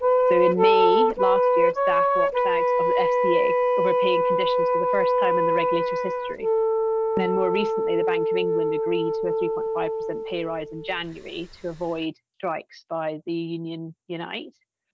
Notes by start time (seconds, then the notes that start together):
0.00 B4
0.54 A4
1.16 B4
1.73 C#5
2.31 B4
6.37 A4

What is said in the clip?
So in May last year, staff walked out of the FCA over paying conditions for the first time in the regulator's history. And then more recently, the Bank of England agreed to a 3.5% pay rise in January to avoid strikes by the union Unite.